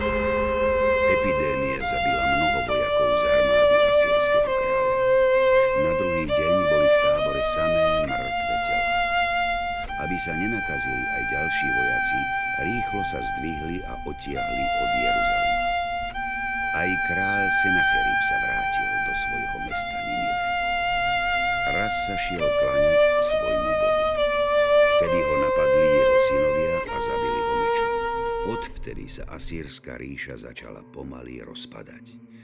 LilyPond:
\new Staff \with { instrumentName = "violin" } { \time 4/4 \tempo 4 = 67 c''2 f''4 d''4~ | d''4 c''2 d''4 | dis''4 f''2 g''4~ | g''1 |
f''2 g''2~ | g''2 f''2~ | f''4 d''4 dis''4 d''4 | c''2 ais'2 | }